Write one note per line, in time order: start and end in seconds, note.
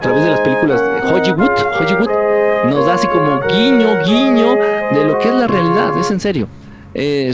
0.00 0.69 G#3
0.00 0.69 D#4
0.00 0.69 C5
0.00 0.68 G#5
0.68 1.01 A#3
0.68 1.03 C#4
0.68 1.38 A#4
0.68 1.37 F#5
1.01 1.35 C4
1.01 1.37 D#4
1.37 2.06 C#4
1.37 1.71 F4
1.37 1.71 G#4
1.37 2.07 F5
1.71 2.05 G4
1.71 2.05 A#4
2.05 2.74 G#3
2.05 2.73 G#4
2.05 2.73 C5
2.05 2.74 D#5
2.74 3.08 A#3
2.74 3.41 F4
2.74 3.41 C#5
2.74 4.79 C#5
3.09 3.43 G#3
3.41 4.10 F#3
3.41 4.07 A#4
3.41 4.09 F#5
4.07 5.46 G#3
4.07 5.09 G#4
4.07 5.45 D#5
4.79 5.47 C5
5.12 5.46 F#4
5.45 6.15 C#3
5.45 6.14 F4
5.45 6.15 G#4
5.45 6.14 C#5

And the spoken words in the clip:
través de las películas Hollywood, Hollywood nos da así como guiño, guiño de lo que es la realidad, es en serio. Eh,